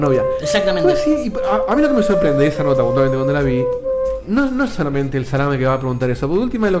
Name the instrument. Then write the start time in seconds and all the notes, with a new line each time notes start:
horn
0.00 C5
0.42 D5
1.31 C5
1.71 D5
2.54 C5
3.40 B4
3.82 C5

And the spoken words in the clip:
novia. Exactamente. Pues sí, y a, a mí lo que me sorprende de esa nota puntualmente cuando la vi, no, no es solamente el salame que va a preguntar eso, porque última es lo